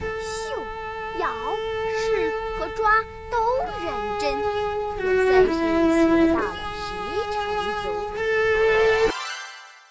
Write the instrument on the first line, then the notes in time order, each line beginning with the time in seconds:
cello
0.00 A4
3.66 G#4
4.98 F#4
5.46 E4
6.39 G#4
8.16 A4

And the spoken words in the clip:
嗅、咬、试和抓都认真，可算是学到了十成足。